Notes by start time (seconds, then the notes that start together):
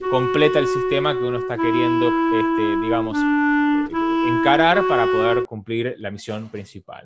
0.00 F#4
1.54 E4
3.10 D4
3.90 E4
4.70 F#4